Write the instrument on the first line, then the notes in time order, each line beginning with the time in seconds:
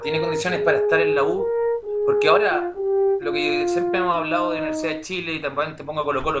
horn
0.00 A#4
0.47 G#4
1.36 A#4
1.82 G#4
2.50 F4
2.75 G4
3.20 F4
4.13 D#4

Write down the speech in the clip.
¿Tiene condiciones para estar en la U? Porque ahora, lo que siempre hemos hablado de Universidad de Chile y también te pongo Colo Colo